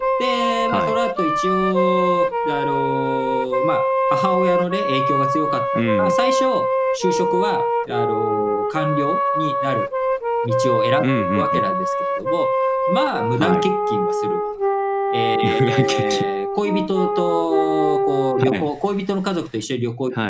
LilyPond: \new Staff \with { instrumentName = "saxophone" } { \time 4/4 \tempo 4 = 103 c''2 d''4 c''4 | ais'2 c''2 | cis''2 c''2 | ais'4. gis'4. cis''4~ |
cis''4 c''8 ais'8 c''4 cis''4~ | cis''4 c''4. ais'8 gis'4~ | gis'4 g'2.~ | g'8 dis'8 gis'4 g'2 | }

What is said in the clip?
で、まあ、はい。その後一応、あの、まあ、母親のね、影響が強かったのか、うん。最初、就職は、あの、官僚になる道を選んでいくわけなんですけれども、まあ、無断欠勤はするわ。えー無断欠恋人と、こう、旅行、は恋人の家族と一緒に旅行、はい。